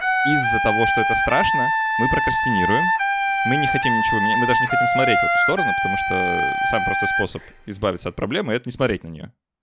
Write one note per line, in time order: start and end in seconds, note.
0.00 0.43 F#5
0.43 1.29 G5
1.29 2.98 A5
2.98 3.83 G5
3.83 4.68 A5
4.69 5.55 F5
5.56 7.27 G5